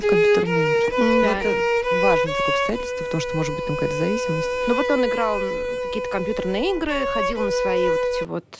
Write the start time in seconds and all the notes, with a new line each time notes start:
0.01 G#4
0.45 A#4
0.90 B4
1.39 A#4
1.82 B4
2.25 C#5
2.73 B4
6.88 C#5
7.36 B4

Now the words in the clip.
в компьютерные игры. Да. это важное такое обстоятельство, потому что может быть там какая-то зависимость. Ну вот он играл какие-то компьютерные игры, ходил на свои вот эти вот